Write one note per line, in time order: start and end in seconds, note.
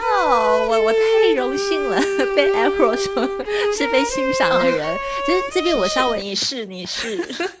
0.00 0.69 B4
0.69 1.36 A4
1.36 3.43 G4
3.45 3.77 G#4
3.77 4.10 A#4
4.10 4.79 C5
4.82 5.51 C#5
5.51 6.20 D#5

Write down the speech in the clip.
哦，我我太荣幸了，被 April 说 是被欣赏的人。其实、嗯、这边我稍微你是你是，